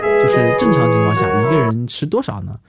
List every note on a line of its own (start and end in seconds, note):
0.00 0.31 G#3
0.00 1.13 G#4
0.00 1.15 B4
0.00 0.30 E5
0.31 0.59 F#3
0.31 0.58 D#5
0.58 1.14 E3
0.58 1.71 C#5
1.14 1.70 F#3
1.14 1.44 F#4
1.14 1.71 A#4
1.44 1.71 E4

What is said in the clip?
就是正常情况下一个人吃多少呢？